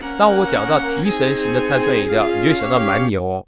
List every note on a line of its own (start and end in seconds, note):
0.00 1.03 A#3
0.00 1.05 C#4
0.00 1.04 A#4
0.00 1.04 F#5
1.04 2.08 C4
1.04 2.08 D#4
1.04 2.59 G#4
1.04 2.07 G#5
2.08 3.09 C#4
2.08 2.61 F4
2.08 3.09 F5
2.59 3.09 G4
2.59 3.09 C#5